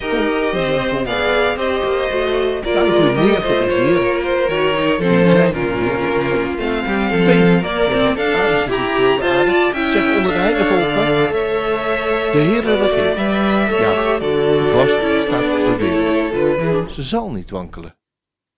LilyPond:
<<
  \new Staff \with { instrumentName = "violin" } { \time 4/4 \tempo 4 = 114 dis''2 f''4 dis''4~ | dis''4 d''4 dis''4 cis''4 | c''8 cis''4 c''4 ais'4.~ | ais'8 f''2 d''4 f''8~ |
f''8 ais''4 a''4 g''4 f''8~ | f''4. e''2~ e''8 | d''4 e''2 d''4~ | d''2 cis''4 b'4 | }
  \new Staff \with { instrumentName = "violin" } { \time 4/4 ais'4 c''4 d''4 c''4~ | c''4 ais'4. c''4 ais'8~ | ais'4. a'4 f'4.~ | f'4 g'8 a'4 ais'4 a'8~ |
a'8 g'4 c''8 d''8 e''4. | cis''8 d''4 cis''2~ cis''8 | d''2 cis''4 a'4~ | a'4. gis'8 a'4. gis'8 | }
  \new Staff \with { instrumentName = "viola" } { \time 4/4 g'2 gis'4 g'4 | fis'4 f'4 g'8 f'4.~ | f'8 fis'8 dis'8 c'8 cis'16 dis'16 cis'4.~ | cis'8 c'2 ais8 c'8 d'8~ |
d'8 g'4 f'4 e'4 a'8~ | a'1 | fis'4 b'4 a'8 g'8 fis'4~ | fis'8 e'8 d'4 e'4 f'8 e'16 d'16 | }
  \new Staff \with { instrumentName = "cello" } { \time 4/4 dis'4 c'4 b4 c'8 ais8 | a4 ais8 gis8 g8 a8 ais4~ | ais8 dis4 f4 ais,4 ais8~ | ais8 a8 g8 f4 ais8 c'8 d'8~ |
d'8 e'4 f'4 cis'4 d'8~ | d'8 d4 a2~ a8 | b8 a8 g4 a4 d4 | d'8 cis'8 b4 a4 d8 e8 | }
>>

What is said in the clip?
kom in zijn voorhoven. Buig u neer voor de Heere in zijn heerlijke heiligdom. Beef voor zijn aangezicht heel de aarde. Zeg onder de heidevolken, de Heere regeert. Ja, vast staat de wereld. Ze zal niet wankelen.